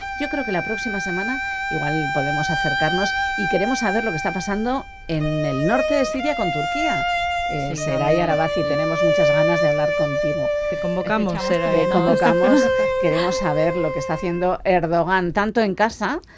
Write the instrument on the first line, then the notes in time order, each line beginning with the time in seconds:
violin
0.00 G5
5.20 D#5
6.18 F5
7.77 D#5
8.29 D5
11.37 C5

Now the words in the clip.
yo creo que la próxima semana igual podemos acercarnos y queremos saber lo que está pasando en el norte de Siria con Turquía. Eh, Seray Arabazi, tenemos muchas ganas de hablar contigo. Te convocamos, Te convocamos. Queremos saber lo que está haciendo Erdogan, tanto en casa,